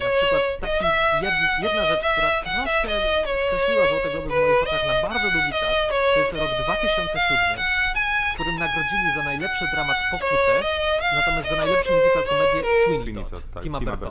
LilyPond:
\new Staff \with { instrumentName = "violin" } { \time 4/4 \tempo 4 = 147 cis''4. dis''8 e''4 fis''4 | dis''4 e''4 fis''8 e''8 dis''4 | cis''2~ cis''8 b'4 dis''8~ | dis''8 fis''4 dis''4 cis''4 dis''8~ |
dis''4. f''4 fis''4 gis''8~ | gis''8 ais''8 gis''2 fis''4~ | fis''4 cis''4 dis''4 f''4 | dis''8 cis''8 c''4 cis''4 ais'4 | }